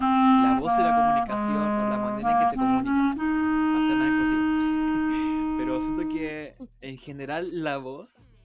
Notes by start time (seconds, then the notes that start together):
0.00 C4
0.63 A#3
1.27 G#3
2.21 A#3
2.53 C4
2.82 C#4
3.16 D#4